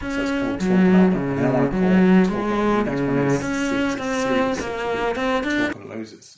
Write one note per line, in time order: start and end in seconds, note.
0.01 0.58 C#4
0.59 1.15 F#3
1.15 1.71 C#3
1.71 2.28 F#3
2.29 2.86 G#3
2.86 3.41 C#3
3.41 3.98 C#4
3.98 4.55 C4
4.59 5.15 A#3
5.15 5.43 C4
5.43 5.72 D4